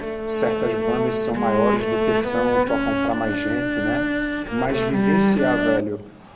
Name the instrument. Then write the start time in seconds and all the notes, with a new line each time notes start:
cello
0.00 A3
1.36 G#3
1.80 A3
2.23 B3
2.67 C#4
3.12 D4
4.47 A#3
4.70 A3
4.92 G3
5.37 D4